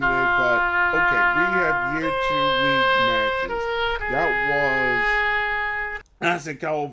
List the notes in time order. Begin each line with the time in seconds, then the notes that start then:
0.00 F4
2.02 C5
3.48 A#4
3.99 G#4